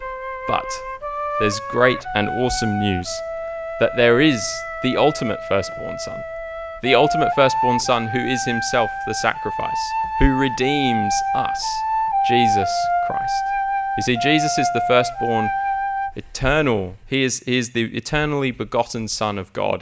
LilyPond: \new Staff \with { instrumentName = "flute" } { \time 4/4 \tempo 4 = 119 c''2 d''4 cis''4 | fis''2 e''2~ | e''1~ | e''4. f''4 a''4 g''8~ |
g''2~ g''8 a''4.~ | a''4 g''2 a''4 | g''4 f''4 g''2 | f''2 g''2 | }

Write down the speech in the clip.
But there's great and awesome news that there is the ultimate firstborn son, the ultimate firstborn son who is himself the sacrifice, who redeems us, Jesus Christ. You see, Jesus is the firstborn eternal. He is, he is the eternally begotten Son of God.